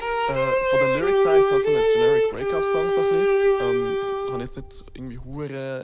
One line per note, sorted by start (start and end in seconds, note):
0.00 0.34 A#4
0.34 1.00 C5
1.00 1.64 G4
1.64 2.32 A4
2.39 4.43 G4